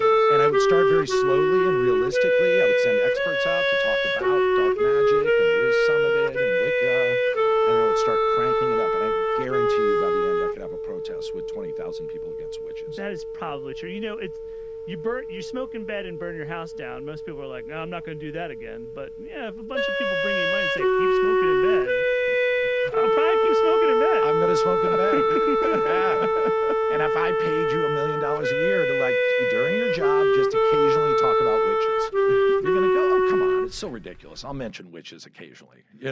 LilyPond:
\new Staff \with { instrumentName = "clarinet" } { \time 4/4 \tempo 4 = 57 a'8 g'8 fis'4 b'4 cis''4 | fis'8 gis'8 ais'4 b'4 a'4~ | a'4 gis'4 a'2~ | a'1~ |
a'2~ a'8. cis''4 fis'16~ | fis'8. b'4 a'2~ a'16~ | a'2. b'4~ | b'8 g'8 a'4. g'8 fis'4 | }